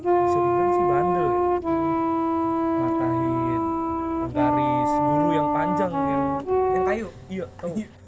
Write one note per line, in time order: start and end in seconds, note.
0.00 1.60 F4
1.60 4.28 E4
4.31 5.88 D4
5.88 6.42 C#4
6.43 6.97 F#4